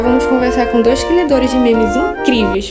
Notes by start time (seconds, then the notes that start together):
0.00 A#3 D4 F4 A#4
0.41 A3 F4 C5
0.85 A#3 A#4 D5
1.27 C4 D#4 G#4 D#5
1.49 G4
1.70 D4 F4 A#4 F5
1.96 G#4
2.13 D#4 G4 A#4 G5
2.35 D4 F4 F5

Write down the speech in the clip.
vamos conversar com dois criadores de memes incríveis.